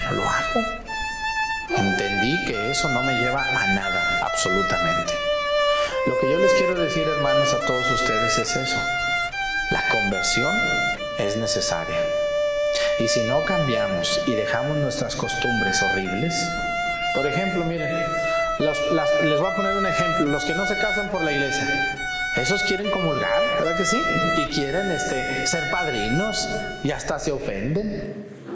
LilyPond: \new Staff \with { instrumentName = "violin" } { \time 4/4 \tempo 4 = 71 e''4 a''4 g''4 f''4 | g''8 f''8 e''4 d''4 c''4 | d''4 e''4 f''4 g''4 | f''4 d''2.~ |
d''2 g''4 f''4~ | f''4 e''4 d''4 e''4 | fis''4 g''4 fis''4 d''4 | e''4 fis''2. | }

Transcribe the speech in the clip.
no lo hago. Entendí que eso no me lleva a nada, absolutamente. Lo que yo les quiero decir, hermanos, a todos ustedes es eso. La conversión es necesaria. Y si no cambiamos y dejamos nuestras costumbres horribles, por ejemplo, miren, les voy a poner un ejemplo, los que no se casan por la iglesia, esos quieren comulgar, ¿verdad que sí? Y quieren este, ser padrinos y hasta se ofenden,